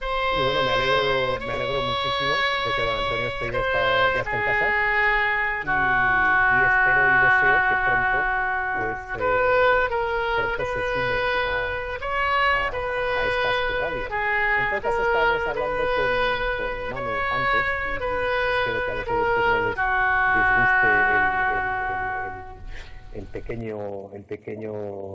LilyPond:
\new Staff \with { instrumentName = "oboe" } { \time 4/4 \tempo 4 = 85 c''2 cis''2~ | cis''4 c''4 gis'2 | fis'1~ | fis'4 b'4 ais'4 b'4~ |
b'4 cis''4 b'2 | gis'4 ais'4 b'2 | cis''4. b'4. ais'4 | fis'1 | }